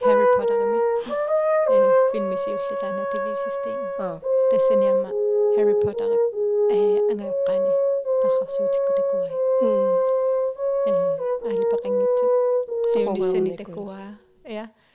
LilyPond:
\new Staff \with { instrumentName = "horn" } { \time 4/4 \tempo 4 = 142 b'4 ais'4. d''8 dis''4 | c''4 cis''2.~ | cis''2 c''2 | gis'2 ais'4 gis'4~ |
gis'4 cis''2 c''4 | cis''2 c''2~ | c''4 cis''4. b'8 ais'4 | b'2 ais'4 fis'4 | }